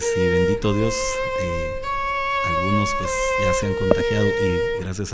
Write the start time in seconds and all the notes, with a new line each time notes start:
0.01 A#4
0.62 C5
1.83 C#5
3.03 C5
3.62 A#4